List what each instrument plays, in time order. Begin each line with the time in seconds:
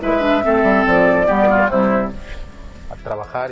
0.00 bassoon G#3, clarinet E4, oboe B4, flute E5
0.20 clarinet D4
0.43 bassoon A3, clarinet C4, oboe A4
0.63 bassoon G3
0.86 bassoon F3, flute D5
1.25 bassoon G3, clarinet B3, oboe G4
1.49 oboe F4
1.69 bassoon C3, clarinet G3, oboe E4, flute C5